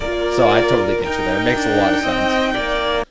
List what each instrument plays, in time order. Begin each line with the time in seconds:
0.00 cello A#3, viola F4, violin A#4 D5
1.03 viola D#4, cello D#4, violin G5
1.55 cello D4
2.02 cello C4, violin D#5
2.53 cello A#3, violin D5